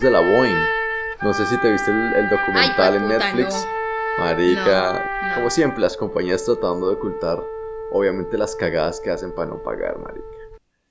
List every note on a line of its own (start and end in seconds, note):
0.00 1.16 A4
1.19 3.52 G4
3.52 4.70 A4
4.71 5.88 G4
5.88 10.58 A4